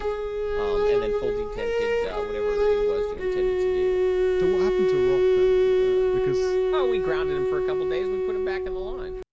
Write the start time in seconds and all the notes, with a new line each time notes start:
0.00 G#4
1.57 A#4
2.11 G#4
3.18 F#4